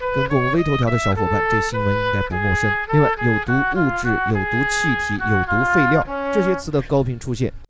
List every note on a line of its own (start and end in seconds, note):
0.00 0.29 B4
0.29 0.57 C#5
0.57 0.85 D#5
0.86 1.15 E5
1.16 1.72 A4
1.72 2.30 B4
2.31 2.87 G#4
2.87 3.16 A4
3.17 3.45 G#4
3.47 3.74 F#4
3.74 4.03 F4
4.04 4.32 F#4
4.33 5.18 G#4
5.18 5.47 F#4
5.47 6.04 F4
6.06 6.64 C#4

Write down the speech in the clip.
跟过我们微头条的小伙伴，这新闻应该不陌生。另外，有毒物质、有毒气体、有毒废料这些词的高频出现，